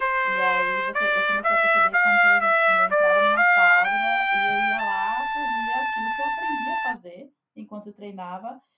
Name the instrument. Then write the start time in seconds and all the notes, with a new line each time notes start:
trumpet
0.00 C5
0.93 D5
1.43 E5
1.92 F5
2.40 E5
2.90 D5
3.36 F5
3.84 G5
4.78 A5